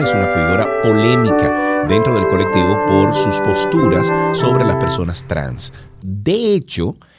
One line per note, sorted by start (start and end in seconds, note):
0.00 0.60 B3
0.00 1.26 G4
0.00 0.62 D5
0.00 0.63 F5
0.60 1.23 C#4
0.60 1.55 A4
0.60 1.25 E5
1.25 1.88 D4
1.25 1.87 F#4
1.25 1.88 D5
1.55 1.86 B4
1.87 2.19 A3
1.87 2.50 E4
1.87 3.12 A4
1.87 3.13 C5
2.20 2.51 G3
2.50 2.83 F#3
2.50 3.74 D4
2.83 3.14 D3
3.13 3.43 G3
3.13 5.02 G4
3.13 3.76 B4
3.43 3.75 F#3
3.74 4.39 E3
3.74 4.05 C4
3.74 4.38 C5
4.05 4.37 D4
4.38 5.02 C3
4.38 5.01 E4
4.38 5.00 A4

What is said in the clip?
Es una figura polémica dentro del colectivo por sus posturas sobre las personas trans. De hecho,